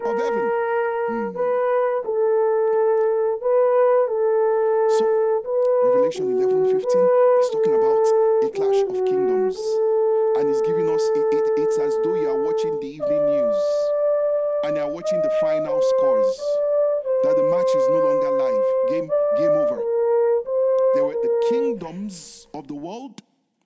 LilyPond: \new Staff \with { instrumentName = "horn" } { \time 4/4 \tempo 4 = 88 ais'2 b'4 a'4~ | a'4 b'4 a'2 | b'4 fis'4 b'4 a'4~ | a'8 g'8 fis'4 a'2~ |
a'2. d''4~ | d''2 dis''4 c''4 | d''4 c''2. | d''4 ais'4 c''4 ais'4 | }